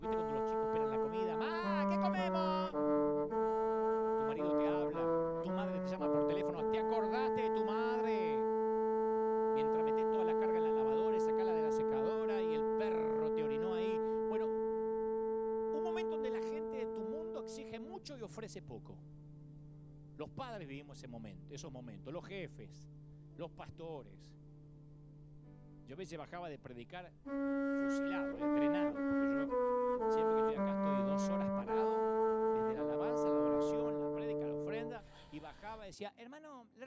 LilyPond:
\new Staff \with { instrumentName = "bassoon" } { \time 4/4 \tempo 4 = 55 a4. g8 fis8 d8 a4 | d8 e8 fis8 d8 a2~ | a1~ | a1~ |
a8 d2.~ d8~ | d1~ | d4 cis'4 d'8 cis'8 b8 a8 | g4 a4 d2 | }